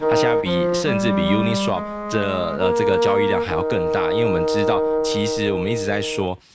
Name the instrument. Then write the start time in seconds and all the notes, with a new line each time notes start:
bassoon
0.00 D#3
0.45 F3
0.85 G3
1.74 G#3
2.58 A#3
3.47 D#3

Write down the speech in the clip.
它现在比甚至比 Uniswap 这 呃这个交易量还要更大，因为我们知道，其实我们一直在说。